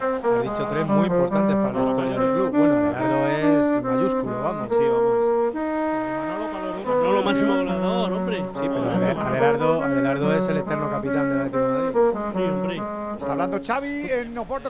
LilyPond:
\new Staff \with { instrumentName = "bassoon" } { \time 4/4 \tempo 4 = 141 c'8 ais8 gis4 g8 f8 g4 | c4 c'4 d'4 dis'4 | d'4 c'4 gis4 ais4~ | ais4 dis'2. |
b4 cis'4 fis2 | cis4 fis8 gis8 ais8 b8 cis'4 | fis4 gis4 cis'4 c'4 | ais8 gis8 fis4 gis4 cis4 | }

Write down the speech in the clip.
Has dicho tres muy importantes para la historia del club. Bueno, Claro. Adelardo es mayúsculo, vamos. Sí, vamos. Y Manolo para los de una No lo máximo goleador, hombre. Sí, pero. Adelardo, Adelardo es el eterno capitán del Atlético de Madrid. Sí, hombre. Está hablando Xavi en Oporto.